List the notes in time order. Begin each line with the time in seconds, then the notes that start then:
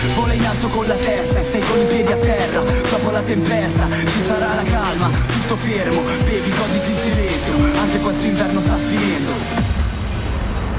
0.00 B2
0.83 B3
1.69 A#3
2.50 B3
3.31 E3
4.17 F#3
5.00 B2
5.82 B3
6.66 C#4
7.48 D4